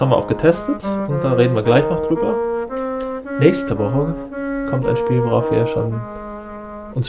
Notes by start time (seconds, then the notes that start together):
0.00 G#2
0.52 G#3
0.82 G3
1.09 F3
1.62 D#3
2.14 A#3
2.68 C4
3.24 C#4
3.73 C#3
4.30 C#4
4.81 A#3
5.37 D#3
5.89 G#3